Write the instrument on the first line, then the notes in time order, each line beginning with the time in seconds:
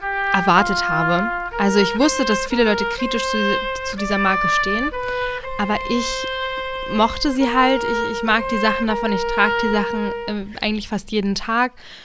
oboe
0.00 G4
0.53 F4
1.51 A#4
1.99 C5
2.50 A#4
2.97 C5
3.96 D5
4.92 B4
5.42 C5
7.39 A#4
8.37 C5
8.87 A#4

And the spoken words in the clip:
erwartet habe. Also ich wusste, dass viele Leute kritisch zu, zu dieser Marke stehen, aber ich mochte sie halt. Ich, ich mag die Sachen davon, ich trage die Sachen äh, eigentlich fast jeden Tag